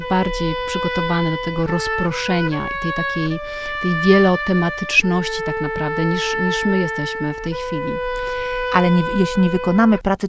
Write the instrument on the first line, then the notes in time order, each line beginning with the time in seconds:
oboe
0.00 B4
1.66 A4
2.09 B4
2.50 C#5
3.29 D5
5.02 A4
7.50 B4